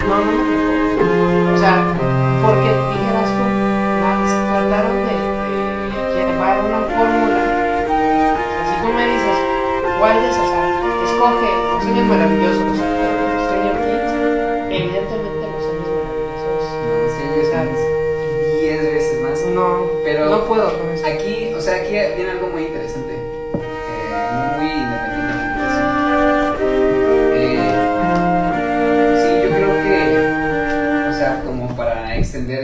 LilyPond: <<
  \new Staff \with { instrumentName = "flute" } { \time 4/4 \tempo 4 = 61 c''4. d''8 dis''4 d''4~ | d''2 dis''4 f''4 | g''8 gis''8 ais''4 a''4 ais''4~ | ais''4 f''2 g''4~ |
g''1~ | g''1~ | g''8 f''8 g''2 dis''4 | f''2 g''2 | }
  \new Staff \with { instrumentName = "viola" } { \time 4/4 gis'2 c''4 b'4~ | b'2 c''4 ais'4~ | ais'4 c''2 d''4 | ais'4 c''4 ais'2~ |
ais'1~ | ais'1~ | ais'2 d''4 g'4 | c''4 ais'2. | }
  \new Staff \with { instrumentName = "cello" } { \time 4/4 dis'4 f'4 g'2~ | g'2. f'4 | dis'8 f'8 g'4 f'2 | dis'2 d'4 dis'4~ |
dis'1~ | dis'1~ | dis'2 d'4 dis'4~ | dis'4 d'4 dis'4 d'4 | }
  \new Staff \with { instrumentName = "double bass" } { \time 4/4 gis4 f4 c4 g4~ | g2 c'4 d'4 | dis'4 e'4 f'4 ais4 | g4 gis4 ais4 dis4~ |
dis1~ | dis1 | dis'4. d'8 c'8 b8 c'8 ais8 | gis8 f8 ais4 dis2 | }
>>